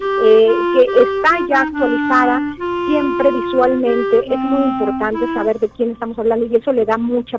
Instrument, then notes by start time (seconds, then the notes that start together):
clarinet
0.00 G4
0.44 F4
0.84 G4
1.28 F4
1.49 D#4
1.71 D4
2.57 F4
3.83 G4
4.25 C4
5.10 E4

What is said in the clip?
eh, que está ya actualizada, siempre visualmente es muy importante saber de quién estamos hablando y eso le da mucha